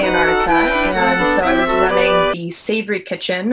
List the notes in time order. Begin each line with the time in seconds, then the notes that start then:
0.00 D#4 F#4 B4 F#5
0.25 A4
0.46 E4 B4 G5
0.72 D4
0.91 A3 C4 A4 F#5
1.17 B3 D4
1.42 C4 E4 G4 E5
1.65 F#4 A4
1.87 B3 G4 B4 D5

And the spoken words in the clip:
Antarctica, and so I was running the savory kitchen.